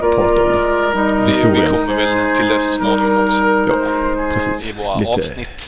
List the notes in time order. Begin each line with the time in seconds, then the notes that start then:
0.00 A#3 F4 A#4 D5
0.47 G#3
0.92 G3 D#4 D#5
1.40 D#3
1.87 G#3 G#4 C5
2.79 G3 A#4
3.69 G#3 C5
4.17 G#4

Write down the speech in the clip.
att prata om historien. vi kommer väl till det så småningom också. Ja, precis. i våra lite, avsnitt.